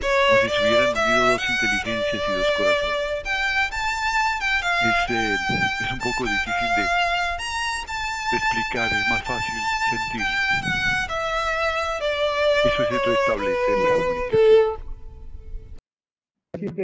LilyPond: \new Staff \with { instrumentName = "violin" } { \time 4/4 \tempo 4 = 130 cis''4 d''4 e''4 fis''4 | d''2. g''4 | a''4. g''8 f''4 g''4~ | g''4 a''8 g''8 f''2 |
ais''4 a''2 g''4 | a''2 g''4 fis''4 | e''2 d''2 | cis''4 b'2 a'4 | }